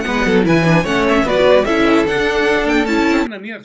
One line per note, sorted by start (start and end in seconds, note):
0.00 0.43 B3
0.00 0.41 F#5
0.07 0.25 G#3
0.07 0.26 B4
0.25 0.45 F#3
0.25 0.45 A4
0.43 0.84 E3
0.43 0.64 E4
0.43 0.83 B4
0.43 0.85 G#5
0.66 0.85 D4
0.83 1.23 A3
0.83 1.25 C#4
0.83 1.23 C#5
0.83 1.06 F#5
1.08 1.28 E5
1.23 1.63 B3
1.23 1.66 F#4
1.23 1.65 B4
1.23 1.65 D5
1.65 2.05 C#4
1.65 2.07 E4
1.65 3.27 A4
1.65 2.05 E5
2.07 2.87 D4
2.07 2.85 D4
2.07 2.67 F#5
2.68 2.86 G5
2.85 3.26 C#4
2.85 3.27 E4
2.85 3.26 A5